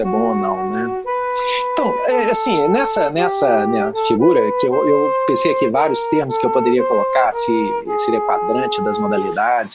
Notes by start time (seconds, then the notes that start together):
0.01 F#4
1.04 B4
2.08 A4
3.15 G4
3.92 A4
4.18 B4
4.69 C5
5.71 A#4
6.27 A4
6.76 C5
7.31 A#4
7.83 G#4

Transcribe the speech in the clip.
é bom ou não, né? Então, é, assim, nessa, nessa figura, que eu, eu pensei aqui vários termos que eu poderia colocar, se seria quadrante das modalidades,